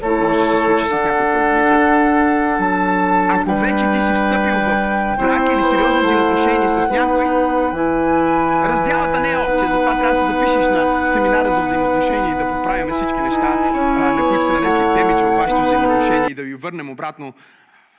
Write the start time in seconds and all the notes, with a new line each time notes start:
0.00 A3 E4 A4 C#5
0.88 D4 F#5
2.58 F#3 A5
3.45 G3 B4 G5
5.17 C4 E4 C5
5.60 B3
6.01 A3 F#5
6.89 B3 D#4 B4
7.72 E3 E4 G#5
9.42 B3 D#4 F#5
12.86 E4 G#5
13.30 D#4
13.73 C#4 C#5
14.15 B3
14.61 A3 F#5
15.45 B3 D#4 B4
15.88 A4